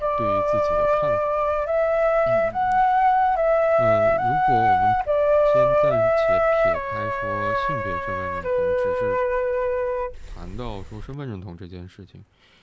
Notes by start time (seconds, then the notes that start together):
0.00 D5
1.66 E5
2.52 F#5
3.36 E5
4.18 F#5
5.06 D5
5.90 E5
6.73 C#5
8.43 B4